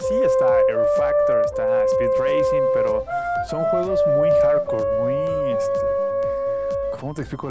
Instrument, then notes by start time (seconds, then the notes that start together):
horn
0.00 C5
0.73 D5
1.52 C5
3.06 F5
3.48 E5
3.87 D5
4.65 C#5